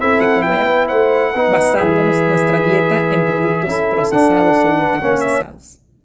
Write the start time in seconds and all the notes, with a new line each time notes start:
0.00 C4 E4 A4 E5
0.20 F#5
0.42 B3 B4 G5
0.87 A3 C5 F#5
1.34 B3 D#4 B4
1.77 E3 G#4 E5
3.66 C#4 E4 A4
4.11 D4 F#5
4.76 B4
5.00 A#3 C#4 C#5
5.20 E5